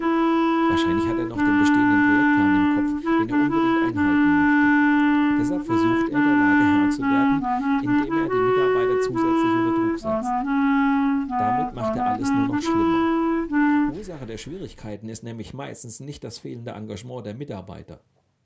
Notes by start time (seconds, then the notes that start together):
0.00 E4
1.35 D4
3.02 E4
3.28 D4
3.48 E4
3.93 D4
5.65 E4
6.10 D4
6.97 C#4
7.39 B3
7.59 C#4
7.83 D4
8.07 E4
8.26 F#4
9.11 E4
10.00 A3
10.21 B3
10.42 C#4
11.26 B3
11.77 A3
11.95 B3
12.18 C#4
12.49 D4
12.62 E4
13.47 D4